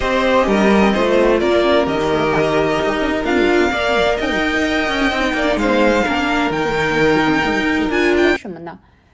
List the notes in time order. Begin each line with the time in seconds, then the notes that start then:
0.00 C4 G4 C5 D#5
0.47 G3 A#4
0.93 A3 F4 C5
1.39 A#3 A#4 D5
1.84 D#3 G4 D#5
2.81 D#4
3.24 D4 F4 F5
3.71 A#3 A#4 D5
4.16 D#4 D#5 G5
4.88 C#4
5.11 C4 D#4
5.33 A#3 D5
5.56 G#3 C5 F5
6.04 A#3 D4 A#4
6.50 D#3 D#4 G5
7.44 D#4
7.89 D4 F4 G#5
8.16 G5